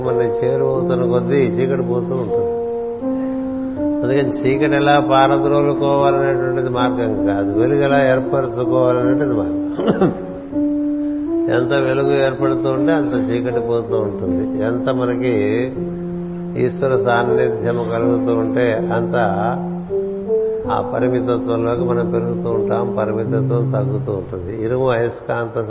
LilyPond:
\new Staff \with { instrumentName = "tuba" } { \time 4/4 \tempo 4 = 80 ais4 f2 ais4 | c'4 d'4 dis'4 e'4 | f'4 c'8 d'8 e'8 c'8 f'8 e'8 | d'4 cis'4 d'4 e'4 |
f'8 e'8 d'8 c'8 ais8 g8 c'4~ | c'4 f4. g8 a8 f8 | c'4 f4. g8 a8 b8 | c'4 f4 g4 c4 | }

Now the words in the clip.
మన చేరువవుతున్న కొద్దీ చీకటి పోతూ ఉంటుంది. అందుకని చీకటి ఎలా పారద్రోలుకోవాలనేటువంటిది మార్గం కాదు. వెలుగు ఎలా ఏర్పరచుకోవాలనేటువంటిది మార్గం. ఎంత వెలుగు ఏర్పడుతూ ఉంటే అంత చీకటి పోతూ ఉంటుంది. ఎంత మనకి ఈశ్వర సాన్నిధ్యం కలుగుతూ ఉంటే అంత ఆ పరిమితత్వంలోకి మనం పెరుగుతూ ఉంటాం పరిమితత్వం తగ్గుతూ ఉంటుంది. ఇరుము అయస్కాంత